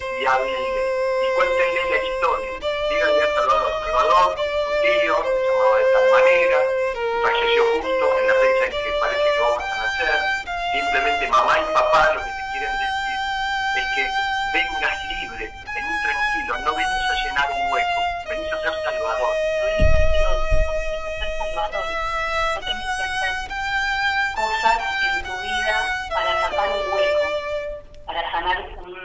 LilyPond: \new Staff \with { instrumentName = "violin" } { \time 4/4 \tempo 4 = 69 c''2. d''4 | dis''4 d''4 c''2 | ais'4 c''4 d''4 g''4 | f''4 dis''4 g''2~ |
g''2 gis''4 fis''4 | f''4 dis''2.~ | dis''4 e''4 fis''4 g''4 | a''8 g''8 fis''4 e''8 d''4. | }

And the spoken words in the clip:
Y háblenle. Y cuéntenle la historia. Díganle a Salvador, Salvador, tu tío se llamaba de tal manera, y falleció justo en la fecha en que parece que vos vas a nacer. Simplemente mamá y papá lo que te quieren decir es que vengas libre, vení tranquilo, no venís a llenar un hueco, venís a ser salvador. No venís a ser otro, vos venís a ser salvador. No tenés que hacer cosas en tu vida para tapar un hueco, para sanar